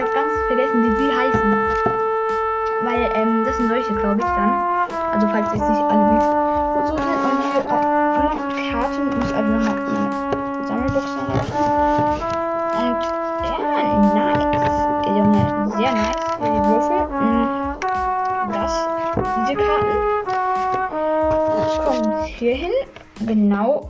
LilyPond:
\new Staff \with { instrumentName = "trombone" } { \time 4/4 \tempo 4 = 86 a'1~ | a'2 f'4 e'4 | d'2 cis'4 d'4 | cis'1~ |
cis'8 d'4 e'2 d'8~ | d'2~ d'8 e'4 d'8~ | d'8 cis'4 fis'4 e'4 fis'8 | gis'4 fis'4 dis'2 | }